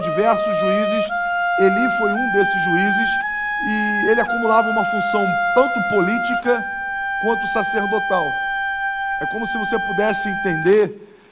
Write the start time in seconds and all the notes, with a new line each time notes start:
0.00 D#5
1.08 F5
2.14 G5
3.21 G#5
4.27 F5
6.43 G5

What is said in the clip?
diversos juízes, Eli foi um desses juízes, e ele acumulava uma função tanto política quanto sacerdotal. É como se você pudesse entender,